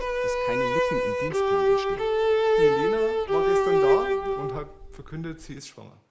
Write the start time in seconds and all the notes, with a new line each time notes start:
0.00 B4
1.32 G4
1.98 A4
3.26 G4